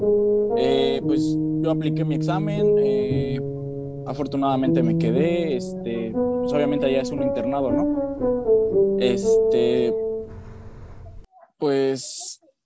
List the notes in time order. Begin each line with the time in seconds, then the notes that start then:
0.00 G#3
0.49 A#3
1.00 D#3
2.56 G#3
3.10 C#3
4.63 E3
5.13 F#3
6.14 B3
7.17 C#4
7.69 D4
7.93 C#4
8.20 B3
8.44 A3
8.71 G3
9.22 A3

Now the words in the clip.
Eh, pues yo apliqué mi examen, eh, afortunadamente me quedé, este, pues obviamente allá es un internado, ¿no? Este, pues